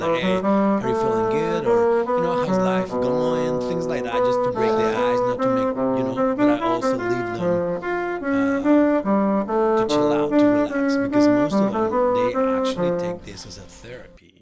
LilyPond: \new Staff \with { instrumentName = "bassoon" } { \time 4/4 \tempo 4 = 146 e8 fis8 g4 a2 | ais4 b4 fis4 b,4~ | b,2 b4 a4 | b4 c'4 c4 c'8 d'8 |
e'8 c'8 f'4 f4 f'4 | cis'4 d'4 g4 a4 | d4 d'4 cis'4 d'4 | g8 a8 b4 c'4 f4 | }